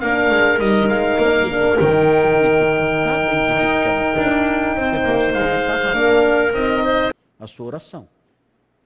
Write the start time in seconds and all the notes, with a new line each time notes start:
0.00 A#3 D4 A#4 F5
0.30 G#3
0.59 G3 D#4 D#5
0.88 G#3 F5
1.18 A#3
1.49 D4
1.78 D#3 D#4 G5
3.55 D#4
4.16 D4
4.75 C4 C5
5.04 A#3
5.33 G#3 F5
5.91 A#3 D4 A#4
6.52 C4 D#4 D#5
6.83 C5